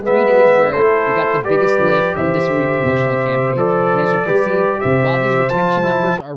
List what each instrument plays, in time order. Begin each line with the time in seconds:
0.00 tuba G#3, trombone B3, horn B4, trumpet E5
0.72 tuba A3, trombone E4, horn A4, trumpet C5
1.44 tuba G3, trombone G4, horn B4, trumpet D5
1.79 tuba F3
2.15 tuba E3, horn C5, trumpet E5
2.47 tuba D3
2.84 tuba C3
3.55 tuba F3, trombone A4, trumpet D5
4.25 tuba G3, trombone G4, horn B4
4.80 tuba C3, horn C5, trumpet E5
5.49 tuba F3, trombone F4, trumpet A5
5.82 trombone E4